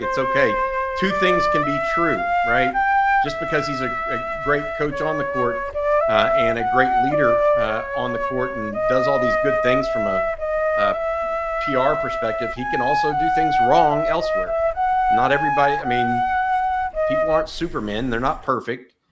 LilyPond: \new Staff \with { instrumentName = "flute" } { \time 4/4 \tempo 4 = 110 c''2 d''4 e''4 | f''4 g''4 e''2~ | e''4 cis''4. d''8 e''4 | fis''4 d''4 cis''2 |
dis''2 e''4 dis''4 | e''2. gis''4 | fis''4. e''8 dis''8 e''8 fis''4 | gis''4 fis''2 dis''4 | }